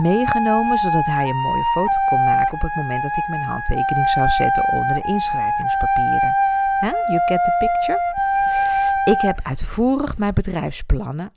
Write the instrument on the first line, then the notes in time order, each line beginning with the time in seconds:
flute
0.00 G#5
1.24 A#5
1.87 G5
2.51 G#5
3.74 G5
5.00 G#5
5.62 G5
6.89 F5
8.12 G5